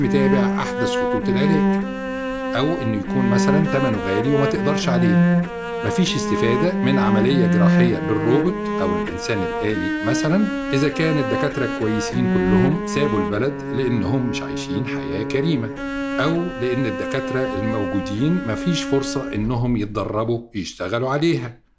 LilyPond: \new Staff \with { instrumentName = "cello" } { \time 4/4 \tempo 4 = 99 g4 b4 g4 c'4~ | c'4 g4 c'8 ais8 a8 g8 | f4 ais4 gis4 g4 | f4 dis4 gis4 ais4 |
dis'4 cis'4 c'4 cis'8 ais8 | fis4 gis4 cis2~ | cis2 cis'4 c'4~ | c'2 cis'2 | }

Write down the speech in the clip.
متابع أحدث خطوط العلاج. أو إنه يكون مثلا ثمنه غالي وما تقدرش عليه. مفيش استفادة من عملية جراحية بالروبوت أو الإنسان الآلي مثلا إذا كان الدكاترة كويسين كلهم سابوا البلد لأنهم مش عايشين حياة كريمة. أو لأن الدكاترة الموجودين مفيش فرصة إنهم يتدربوا يشتغلوا عليها